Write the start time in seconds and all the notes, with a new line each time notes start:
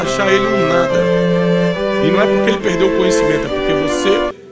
0.00 C3 G4 C5 E5
0.89 F3 A4 D5
1.73 G3 G4 B4
2.60 A3 E4 A4 C5
3.45 B3 D4 G4 D5
3.88 F4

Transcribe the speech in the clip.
a achar ele um nada. E não é porque ele perdeu o conhecimento, é porque você,